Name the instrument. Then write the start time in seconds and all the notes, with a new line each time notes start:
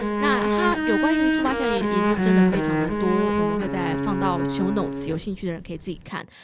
cello
0.00 G#3
0.73 D#4
1.48 A#3
1.80 G#3
2.17 F#3
2.55 D#3
2.88 G#3
3.64 C#3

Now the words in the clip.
那它有关于触发效应研究真的非常的多，我们会再放到 show notes，有兴趣的人可以自己看。